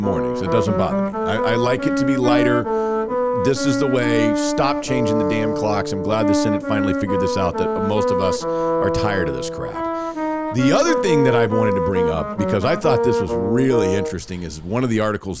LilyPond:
\new Staff \with { instrumentName = "bassoon" } { \time 4/4 \tempo 4 = 136 b,4 e8 fis8 g8 a8 b4 | cis'4 d'4 a4 b4 | cis'4 d'2 d4~ | d2 d'4 cis'4 |
b4 a4 b4 e4~ | e2 e'4 dis'4 | cis'8 b8 ais4 b4 ais8 gis8 | fis8 gis8 ais4 ais,4 dis4 | }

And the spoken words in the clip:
mornings. That doesn't bother me. I, I like it to be lighter. This is the way. Stop changing the damn clocks. I'm glad the Senate finally figured this out that most of us are tired of this crap. The other thing that I wanted to bring up, because I thought this was really interesting, is one of the articles